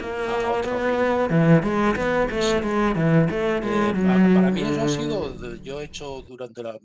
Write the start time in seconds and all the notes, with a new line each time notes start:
0.00 A#3
0.64 B3
1.29 E3
1.62 G#3
1.95 B3
2.30 A3
2.62 G#3
2.95 E3
3.30 A3
3.62 G#3
3.94 F#3
4.55 D3